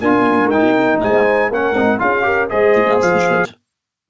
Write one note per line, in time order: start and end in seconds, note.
0.00 0.50 D4
0.00 0.52 F4
0.00 1.00 A#4
0.00 0.50 G#5
0.50 0.99 D#4
0.50 1.51 D#4
0.50 0.99 G5
1.02 1.51 G#3
1.02 1.50 C5
1.02 1.52 G#5
1.50 1.73 A#3
1.50 1.75 C#4
1.50 1.99 A#4
1.50 1.99 F#5
1.73 1.98 C4
1.73 1.98 D#4
1.98 2.50 C#4
1.98 2.22 F4
1.98 2.25 G#4
1.98 2.49 F5
2.22 2.46 G4
2.22 2.49 A#4
2.49 3.01 G#3
2.49 3.45 G#4
2.49 3.45 C5
2.49 2.99 D#5
3.02 3.45 F3
3.02 3.45 F5